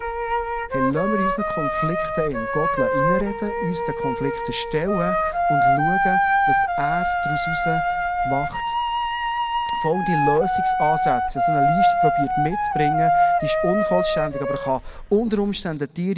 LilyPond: \new Staff \with { instrumentName = "flute" } { \time 4/4 \tempo 4 = 130 ais'4. c''8 cis''4 dis''4~ | dis''4 cis''4 c''4 ais'4~ | ais'2~ ais'8 dis''4 f''8~ | f''8 g''2 f''4.~ |
f''2~ f''8 ais''4.~ | ais''4. gis''4 fis''4.~ | fis''8 f''2 fis''8 gis''8 fis''8 | f''4 dis''2 cis''4 | }